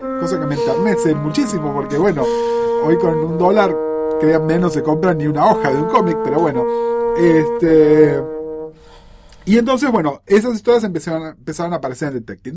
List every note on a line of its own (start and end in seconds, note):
0.00 0.54 C4
0.54 1.09 A#3
1.10 2.17 G#3
2.17 3.26 A#3
3.26 5.44 D#3
5.44 6.52 A3
6.52 7.61 A#3
7.62 8.71 D#3